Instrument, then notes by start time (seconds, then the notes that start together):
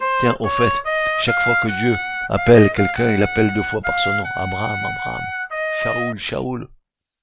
trumpet
0.00 C5
0.43 C#5
0.84 D#5
1.26 F5
1.67 F#5
2.36 F5
2.53 D#5
2.77 F5
2.95 F#5
3.83 F5
4.24 F#5
5.50 D#5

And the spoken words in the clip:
tiens, au fait, chaque fois que Dieu appelle quelqu'un, il appelle deux fois par son nom. Abraham, Abraham, Shaoul, Shaoul.